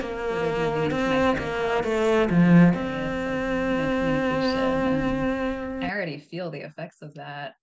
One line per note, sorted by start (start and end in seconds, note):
0.00 0.90 A#3
0.90 1.36 C4
1.38 1.83 A#3
1.83 2.29 A3
2.29 2.73 F3
2.73 5.89 C4